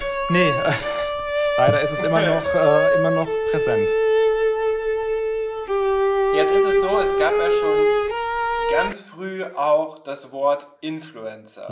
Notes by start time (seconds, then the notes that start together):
0.00 C#5
0.81 D5
2.43 C#5
3.24 A4
5.67 G4
7.29 G#4
8.09 A#4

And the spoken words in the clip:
nee, äh, leider ist es immer noch, äh, immer noch präsent. Jetzt ist es so, es gab ja schon ganz früh auch das Wort Influencer.